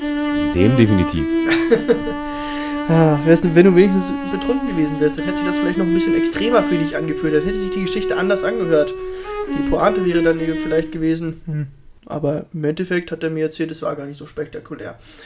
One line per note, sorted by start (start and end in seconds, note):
0.00 0.56 D4
0.56 0.84 C4
0.85 1.14 D4
1.15 1.73 E4
1.74 3.42 D4
3.42 5.16 C#4
5.18 5.74 D4
5.74 6.32 E4
6.34 6.91 D4
6.93 9.24 F#4
9.24 9.47 G#4
9.47 9.76 C#4
9.80 10.09 F#4
10.09 10.36 E4
10.36 10.94 D#4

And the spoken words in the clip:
Dem definitiv. ah, wenn du wenigstens betrunken gewesen wärst, dann hätte sich das vielleicht noch ein bisschen extremer für dich angefühlt. Dann hätte sich die Geschichte anders angehört. Die Pointe wäre dann vielleicht gewesen, hm. aber im Endeffekt hat er mir erzählt, es war gar nicht so spektakulär.